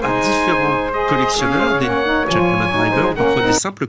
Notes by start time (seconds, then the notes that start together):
0.00 G#3 D#4 C5 G#5
0.92 G#4 D#5
1.38 C#4 C#5 F5
1.58 C5
1.70 C#5
1.81 A#3 C#4 F#5
2.05 D#4
2.27 F3 F4 G#5
2.68 F#3 D#4
2.90 G#3 C5
3.15 A#3 C#4 A#4 F#5
3.37 C4 D#4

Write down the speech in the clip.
à différents collectionneurs, des gentleman drivers ou parfois des simples